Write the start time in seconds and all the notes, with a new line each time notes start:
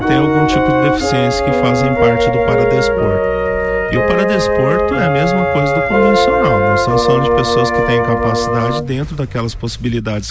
0.00 D#4 F#4 A#4 F#5
0.50 C5
0.99 C#4 G#4 C#5 F5
1.47 B3
1.95 A#3 A#4
2.45 G#3
2.93 F#3 D#5
3.93 G#3 G#4 C5
4.91 C#3 C#5 F5
5.89 A3 F4 C5
6.89 A#3 A#4 D5